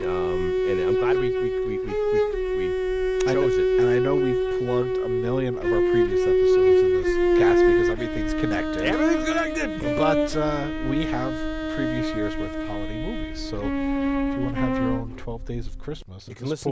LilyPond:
\new Staff \with { instrumentName = "viola" } { \time 4/4 \tempo 4 = 128 fis'1 | gis'4 fis'2.~ | fis'1 | f'4 fis'2 f'4~ |
f'4 dis'2.~ | dis'4 d'4 dis'2~ | dis'1~ | dis'4 cis'2 c'4 | }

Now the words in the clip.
Um, and I'm glad we, we, we, we, we, we chose it. and I know we've plugged a million of our previous episodes in this cast because everything's connected. Everything's connected. but uh, we have previous years worth of holiday movies. So if you want to have your own 12 days of Christmas, at can this listen